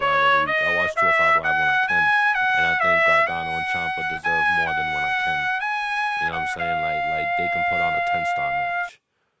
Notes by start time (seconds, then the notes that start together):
0.00 C#5
0.46 D#5
0.96 E5
1.43 F#5
1.87 G#5
2.34 F#5
2.80 E5
3.27 F#5
4.23 G#5
4.66 F#5
5.60 G#5
6.32 F#5
6.58 F5